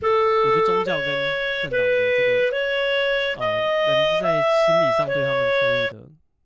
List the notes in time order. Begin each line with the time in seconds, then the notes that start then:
0.02 A4
0.86 C#5
1.71 B4
2.52 C#5
3.39 D#5
4.22 E5
5.07 C#5